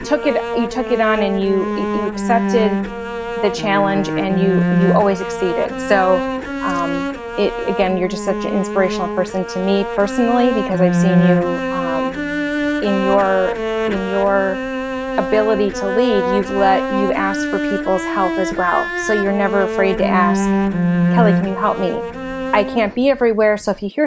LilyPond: \new Staff \with { instrumentName = "cello" } { \time 4/4 \tempo 4 = 84 ais4 a4 gis4 g4 | ais4 dis4 f4 ais4 | c'4 cis'4 ais4 gis4~ | gis4 ais4 c'4 f4 |
c'4 d'4 c'8 ais8 a8 ais8 | c'2 b4 c'4 | d'4 e'4 f'4 a4 | g4 f4 ais4 c'4 | }